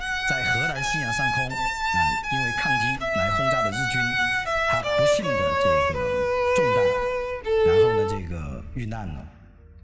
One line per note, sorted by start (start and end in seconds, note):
0.00 0.74 F#5
0.75 1.49 G#5
1.49 2.23 A5
2.23 2.97 G#5
3.00 3.71 E5
3.71 4.45 F#5
4.45 4.82 E5
4.83 5.20 D5
5.23 5.93 C#5
5.93 7.41 B4
7.44 8.18 A4